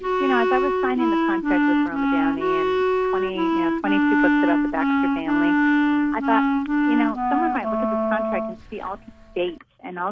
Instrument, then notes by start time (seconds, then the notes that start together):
clarinet
0.00 F#4
0.95 E4
1.41 D4
1.90 C#4
2.37 F#4
3.33 E4
3.82 D4
4.73 C#4
5.24 D4
6.18 C#4
6.65 D4
7.12 B3
7.60 A3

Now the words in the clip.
you know, as I was signing the contract with Roma Downey and twenty, you know, twenty-two books about the Baxter family, I thought, you know, someone might look at this contract and see all these dates and all